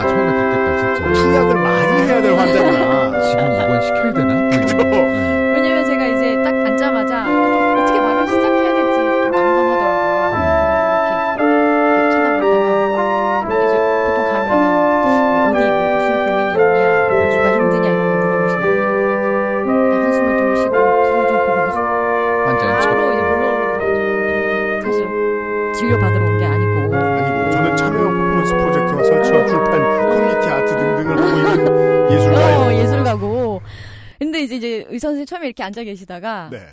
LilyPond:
<<
  \new Staff \with { instrumentName = "trumpet" } { \time 4/4 \tempo 4 = 58 c''4. d''8 e''4 f''4 | e''2. f''8 g''8~ | g''4 a''2 f''4 | ais''4 a''2 g''4 |
f''8 e''8 d''2 dis''4 | f''4 d''2 dis''4 | c''2 f''4 cis''4 | dis''8 cis''8 b'4 ais'8 gis'4. | }
  \new Staff \with { instrumentName = "horn" } { \time 4/4 g'4 a'8 b'8 c''4 d''4 | c''2. b'4 | c''4. d''8 e''4 d''4~ | d''4 cis''4 d''2 |
c''2 b'4 c''4~ | c''4 ais'2. | gis'1 | ais'4. gis'8 g'4 dis'4 | }
  \new Staff \with { instrumentName = "trombone" } { \time 4/4 e'4 f'4 g'2~ | g'2. f'4 | g'4 f'4 e'4 a'4 | g'8 f'8 e'4 f'4 g'4 |
a'2 g'2 | f'2. dis'4~ | dis'2 cis'4. b8 | ais8 dis'4. cis'8 b4. | }
  \new Staff \with { instrumentName = "tuba" } { \time 4/4 c'4 f4 c'4 b4 | c'2. d'4 | e'4 f'4 cis'4 d'4 | g4 a4 d'8 c'8 b4 |
a8 g8 f4 g4 c'4 | a4 ais4 gis4 g4 | gis4 gis,4 cis8 dis8 f4 | g4 gis4 dis4 gis,4 | }
>>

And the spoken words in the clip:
아, 처음에 그랬겠다, 진짜. 투약을 많이 해야 될 환자구나. 지금 입원 시켜야 되나? 뭐 그죠? 거. 네. 왜냐면 제가 이제 딱 앉자마자 그좀 어떻게 말을 시작해야 될지 좀 난감하더라고요. 음. 그래가지고 이렇게, 이렇게 쳐다보다가 이제 보통 가면은 뭐 어디 뭐 무슨 고민이 있냐, 뭐 그렇죠, 뭐가 그렇죠. 힘드냐 이런 거 물어보시거든요. 그래서 일단 한숨을 좀 쉬고 숨을 좀 고르고 환자인 바로 척. 이제 음. 본론으로 들어가죠. 아 저는 사실 진료 받으러 온 게 아니고 아니고 저는 참여형 퍼포먼스 프로젝트와 설치와 어, 출판, 어, 커뮤니티 아트 어. 등등을 하고 있는 예술가요. 어, 예술가고. 근데 이제, 이제 의사 선생님 처음에 이렇게 앉아 계시다가 네.